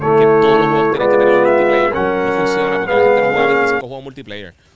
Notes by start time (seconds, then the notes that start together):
0.00 A3 E4 C#5
0.96 G#3 B3 F4 D5
1.44 E5
1.91 F#3 C#4 A#4 F#5
2.86 G#3 B3 G#4 F5
3.34 A#3 C#4